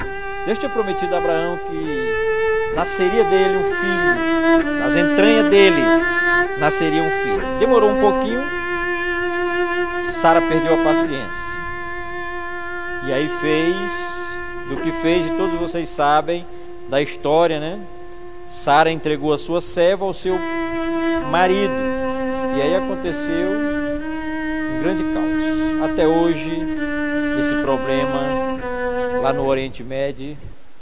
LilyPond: \new Staff \with { instrumentName = "cello" } { \time 4/4 \tempo 4 = 65 g'2 a'4 g'4 | f'8 e'8 d'4 e'8 f'8 g'4 | c'4 f'2 e'4 | f'1 |
e'4 f'2.~ | f'2 e'4 c'4~ | c'4 d'4 dis'2~ | dis'4 d'4 c'4 b4 | }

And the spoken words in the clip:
Deus tinha prometido a Abraão que nasceria dele um filho, das entranhas deles nasceria um filho. Demorou um pouquinho, Sara perdeu a paciência. E aí fez do que fez, e todos vocês sabem, da história, né? Sara entregou a sua serva ao seu marido. E aí aconteceu um grande caos. Até hoje, esse problema lá no Oriente Médio,